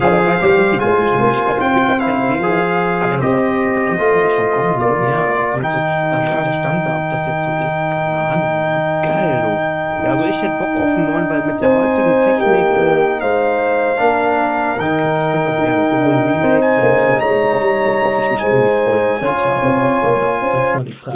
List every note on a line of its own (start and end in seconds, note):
0.00 0.40 F3
0.00 0.40 G#4
0.00 4.79 C5
0.00 0.79 F5
0.40 0.79 G3
0.40 0.79 G4
0.79 1.19 G#3
0.79 1.99 F4
0.79 1.59 G#5
1.19 1.59 A#3
1.60 2.38 C4
1.60 1.99 G5
1.99 2.39 E4
1.99 3.19 F5
2.38 3.18 F3
2.38 3.21 G#4
3.20 3.98 C4
3.20 3.99 G4
3.20 4.79 D#5
3.98 4.78 A3
3.98 5.58 F4
4.79 5.59 A#3
4.79 11.59 A#4
4.79 5.59 D5
5.59 9.98 D#3
5.59 13.97 D#4
5.59 11.61 G5
9.98 10.78 D#4
10.78 11.58 D4
11.61 12.41 C4
11.61 12.38 C5
11.61 12.41 G#5
12.38 13.22 A#3
12.38 13.18 G4
12.38 13.20 G5
13.20 13.99 G#3
13.20 14.01 C5
13.20 14.79 F5
13.97 14.78 A#3
13.97 14.77 D4
13.97 16.41 A#4
14.78 15.58 D#3
14.78 19.21 D#4
14.78 16.59 G5
15.58 15.97 D#4
15.97 16.37 D4
16.41 16.80 C4
16.41 17.20 C5
16.61 17.20 G#5
16.80 17.20 A#3
17.20 17.60 G#3
17.20 18.40 C#5
17.20 18.38 A#5
17.60 18.39 G3
18.38 19.21 G#3
18.38 19.20 C5
18.38 20.78 G#5
19.20 19.61 C#4
19.20 20.79 F4
19.20 20.39 C#5
19.61 20.01 C4
20.03 20.41 A#3
20.40 20.79 C#4
20.40 20.79 C5